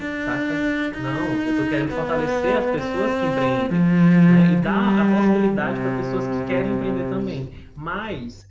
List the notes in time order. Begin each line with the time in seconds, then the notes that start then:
0.00 D4
0.94 D#4
1.90 B3
2.79 C4
3.70 F3
4.65 G3
5.56 C3